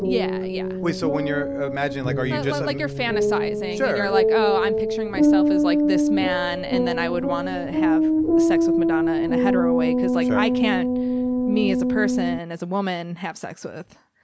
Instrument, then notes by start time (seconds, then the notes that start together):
tuba
0.00 F#3
1.02 C#4
2.04 C#3
3.08 G#3
4.09 A3
5.16 D4
6.22 C#4
6.70 B3
7.21 C#4
7.72 D#4
8.28 E4
9.28 B3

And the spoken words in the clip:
Yeah, yeah. Wait, so when you're imagining, like, are you Like- just like, you're fantasizing Sure. and you're like, oh, I'm picturing myself as like this man, and then I would want to have sex with Madonna in a hetero way because like Sure. I can't, me as a person, as a woman, have sex with